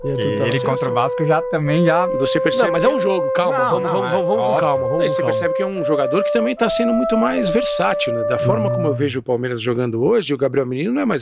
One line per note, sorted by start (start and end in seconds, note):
0.00 1.63 B4
1.63 3.68 C5
3.68 4.08 B4
4.08 5.73 C5
5.74 6.56 D5
6.57 7.35 E5
7.35 9.00 D5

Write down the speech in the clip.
É total. ele contra o Vasco já também já. E você percebe. Não, mas é um jogo, calma. Não, vamos, não, vamos, é vamos, vamos com calma. Vamos Aí você calma. percebe que é um jogador que também está sendo muito mais versátil, né? Da forma como eu vejo o Palmeiras jogando hoje, o Gabriel Menino não é mais